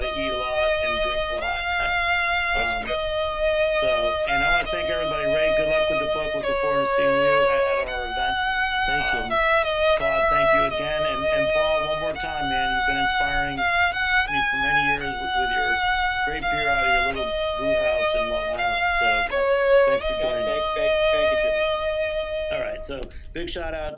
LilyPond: \new Staff \with { instrumentName = "violin" } { \time 4/4 \tempo 4 = 84 dis''2 f''2 | dis''2 f''8 dis''4.~ | dis''4 cis''2 fis''4~ | fis''4 e''8 dis''8 e''4 dis''4~ |
dis''4 fis''2 f''8 fis''8 | gis''4 fis''2 f''4 | dis''2 f''4 cis''4 | dis''1 | }